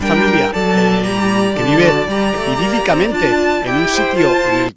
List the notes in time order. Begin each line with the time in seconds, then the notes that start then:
0.00 G3 D4 A#4 G5
0.52 F#3 A4 D5 A5
1.03 G3 G4 A#5
1.55 D3 A5
1.82 F#4
2.07 G3 G4 A#5
2.36 A3
2.59 A#3
2.86 C4
3.09 D4 F4 A5
3.64 E4 G4 G5
3.93 C5
4.16 F4 A5
4.47 E4